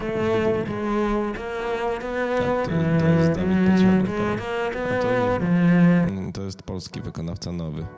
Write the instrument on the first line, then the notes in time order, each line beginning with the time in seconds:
cello
0.00 A3
0.67 G#3
1.36 A#3
2.01 B3
2.69 E3
3.38 F#3
4.06 G#3
4.38 A#3
4.73 B3
5.40 F3